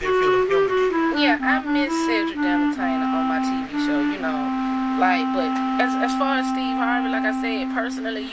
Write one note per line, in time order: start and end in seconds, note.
0.02 0.47 F#4
0.47 0.68 G4
0.68 0.91 F#4
0.91 1.13 E4
1.13 1.36 D4
1.38 1.61 C4
1.63 1.85 D4
1.85 2.32 E4
2.33 2.74 D4
2.74 3.67 C4
3.70 4.16 D4
4.18 8.31 C4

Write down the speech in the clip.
that feel of him again. Yeah, I miss Cedric the Entertainer on my TV show. You know. Like, but as as far as Steve Harvey, like I said, personally,